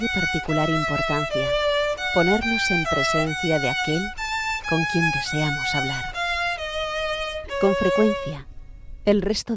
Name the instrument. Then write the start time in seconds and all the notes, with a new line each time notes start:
violin
0.00 F#5
0.48 E5
1.30 D5
1.97 F#5
2.41 G5
2.85 E5
3.26 F#5
4.17 A5
4.63 G#5
5.25 F#5
6.14 F5
6.57 D#5
7.49 C#5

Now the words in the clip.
de particular importancia ponernos en presencia de aquel con quien deseamos hablar. Con frecuencia, el resto